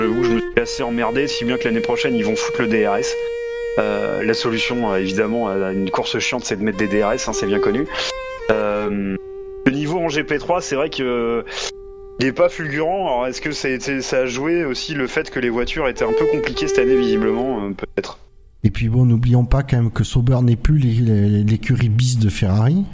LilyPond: \new Staff \with { instrumentName = "viola" } { \time 4/4 \tempo 4 = 109 f'4 ais'2.~ | ais'1~ | ais'1~ | ais'16 c''4 g'4 c''4 ais'8 gis'16~ |
gis'16 g'2.~ g'8.~ | g'1~ | g'1~ | g'4 a'4 g'2 | }